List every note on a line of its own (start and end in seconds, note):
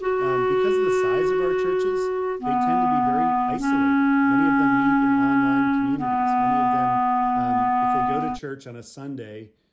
0.00 2.39 F#4
2.39 3.58 B3
3.58 5.97 C#4
5.97 8.37 B3